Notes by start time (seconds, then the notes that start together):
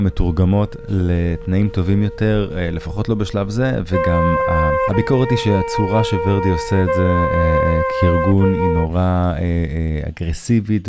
0.00 A#4
3.92 C5
4.91 A#4
6.86 C5
8.39 A#4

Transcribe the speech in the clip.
מתורגמות לתנאים טובים יותר, אה, לפחות לא בשלב זה, וגם הביקורת היא שהצורה שוורדי עושה את זה אה, אה, כארגון היא נורא אגרסיבית,